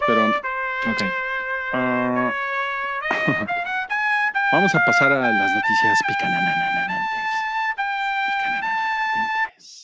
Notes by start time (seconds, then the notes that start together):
0.00 D5
0.43 C5
2.14 C#5
3.01 D#5
3.47 F5
3.65 F#5
3.89 G#5
4.34 G5
4.73 F5
5.22 G5
5.63 A5
6.03 G5
6.88 A5
7.77 G5
8.62 A5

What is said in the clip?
pero. Ok. ah, vamos a pasar a las noticias picananananantes. Picanananantes.